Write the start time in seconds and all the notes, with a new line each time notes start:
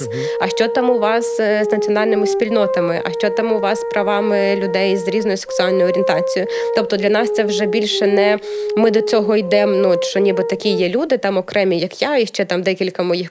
0.00 A#4
1.46 G#4
1.94 G4
2.45 C5
2.94 A#4
5.45 C5
6.40 A#4
6.93 G#4
7.89 G4
8.39 G#4
9.39 C5
10.12 A#4
10.61 A4